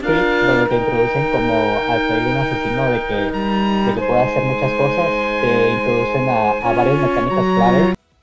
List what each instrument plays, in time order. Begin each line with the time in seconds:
0.00 cello D4, viola F4, saxophone A#4, oboe F5
0.69 cello D#4, viola D#4, oboe G5
3.33 cello G3, oboe A#5
3.97 cello G#3, saxophone C5, oboe G#5
6.62 cello C#4, viola F4, saxophone C#5
7.27 cello F#3, viola F#4, oboe A#5
7.62 viola F4